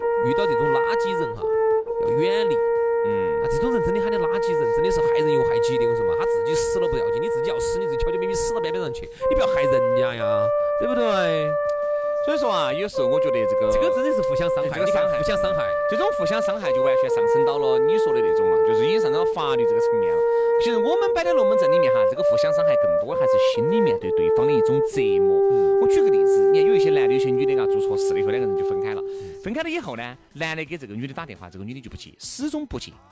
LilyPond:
\new Staff \with { instrumentName = "horn" } { \time 4/4 \tempo 4 = 65 ais'4. a'8 ais'2~ | ais'1~ | ais'2 c''4 d''4~ | d''2 c''2 |
d''2 c''8 ais'8 a'4~ | a'4 ais'2 c''4 | d''4 c''8 ais'8 a'4 g'4~ | g'1 | }